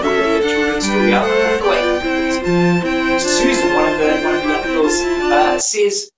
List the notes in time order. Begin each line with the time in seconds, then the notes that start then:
0.00 C#4 F#4 A4 E5
0.24 E4
0.41 D4 F#5
0.81 G3 B4 G5
1.19 A3 A4 C5 F#5
1.59 B3 G4 D5 G5
1.81 F4
2.01 C4 E4 C5
2.40 F3 F4 A5
2.81 C4 E4 G5
3.20 D4 F4 A5
3.44 E4
3.62 F4
4.01 C4 E4 G5
4.21 D4 F4
4.43 E4 G4
4.63 C4 E4
4.82 F4 A5
5.02 E4
5.19 D4 D5
5.42 C4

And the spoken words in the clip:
Wardrobe, that children's story, I love the way he puts it. Susan, one of the one of the young girls, uh, says,